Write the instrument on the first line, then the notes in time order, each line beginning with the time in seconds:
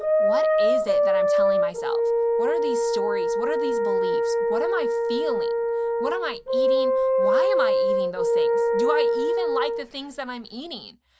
horn
0.00 D#5
0.86 D5
1.74 A#4
6.46 C5
8.15 A#4